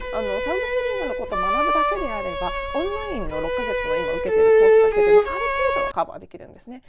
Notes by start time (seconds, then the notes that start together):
0.00 B4
1.32 D5
1.95 C#5
3.30 B4
4.27 A4
4.91 G#4
5.25 C#5